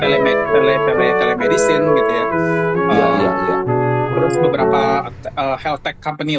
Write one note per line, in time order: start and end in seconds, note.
0.00 0.45 G#3
0.00 0.92 E4
0.00 0.47 B4
0.00 0.24 E5
0.24 0.45 D5
0.45 0.94 A3
0.45 1.39 A4
0.45 0.90 C#5
0.91 1.39 F#3
0.91 1.38 F#4
0.91 1.37 D5
1.38 1.85 G#3
1.38 2.74 E4
1.38 1.84 B4
1.38 2.06 B4
1.85 2.30 A3
1.85 2.31 C#5
2.06 2.29 A4
2.29 2.73 E3
2.29 3.20 G#4
2.29 2.75 B4
2.73 3.19 F3
2.73 3.65 C#4
2.73 3.19 C#5
3.19 3.65 F#3
3.19 4.09 F#4
3.19 3.64 A4
3.65 4.11 B2
3.65 4.10 D4
3.65 4.58 G#4
4.09 4.56 C#3
4.09 4.33 C#4
4.09 4.55 F4
4.33 4.55 B3
4.55 5.04 F#3
4.55 5.00 A3
4.55 5.00 C#4
4.55 5.05 F#4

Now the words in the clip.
tele, tele tele telemedicine gitu ya. Iya uh, iya iya. Terus beberapa uh, health tech company